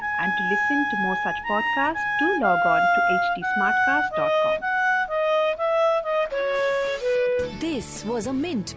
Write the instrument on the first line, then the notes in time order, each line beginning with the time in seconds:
clarinet
0.00 G#5
1.43 A#5
1.92 G#5
2.41 F5
3.41 F#5
4.10 D#5
4.60 F#5
5.07 D#5
5.57 E5
6.03 D#5
6.30 C#5
7.01 B4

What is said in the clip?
And to listen to more such podcasts, do log on to htsmartcast.com. This was a Mint